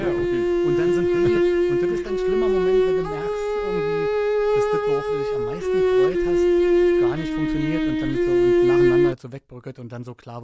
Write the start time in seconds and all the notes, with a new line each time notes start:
0.00 F4
2.05 F#4
3.04 G#4
5.61 F#4
6.12 F4
7.15 D#4
8.14 F4